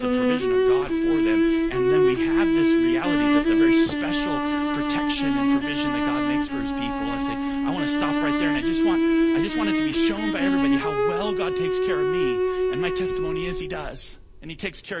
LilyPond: \new Staff \with { instrumentName = "viola" } { \time 4/4 \tempo 4 = 139 b4 fis'4 e'2 | fis'4 e'2 d'4 | e'4 d'2. | cis'4 d'2 cis'4~ |
cis'2 d'2 | e'2 dis'4 e'8 dis'8 | cis'4 gis'4 fis'2~ | fis'1 | }